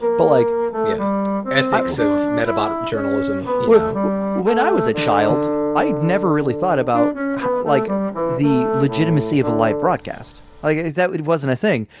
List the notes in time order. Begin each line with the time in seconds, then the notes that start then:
0.00 A#3
0.72 A3
0.97 G3
1.44 C4
1.96 D4
2.44 E4
2.93 C#4
3.45 B3
3.71 A3
3.93 G3
4.44 A3
4.92 D3
6.93 D4
7.14 C#4
7.40 B3
7.64 A3
7.87 G3
8.14 E3
8.43 A3
8.86 A2
9.40 D3